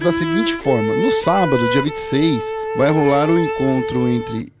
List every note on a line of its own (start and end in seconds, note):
0.00 0.60 E4
0.63 1.22 A4
1.22 1.85 B4
1.87 4.39 A4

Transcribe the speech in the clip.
da seguinte forma. No sábado, dia 26, vai rolar o encontro entre